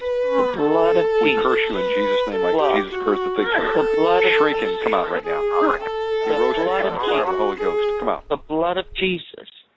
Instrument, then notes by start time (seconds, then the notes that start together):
violin
0.00 B4
0.56 A4
1.73 B4
2.31 A4
2.59 G4
2.92 F#4
3.50 A4
5.22 G#4
5.80 A4
7.01 G#4
7.27 F#4
7.57 G#4